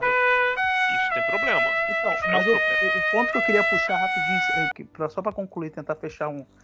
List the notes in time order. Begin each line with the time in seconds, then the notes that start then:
0.01 B4
0.56 F#5
1.10 E5
2.21 D#5
3.32 E5
3.88 F#5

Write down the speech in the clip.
Entendeu? Isso tem problema. Então, isso é mas é um o, problema. o, ponto que eu queria puxar rapidinho, é só para concluir, tentar fechar um.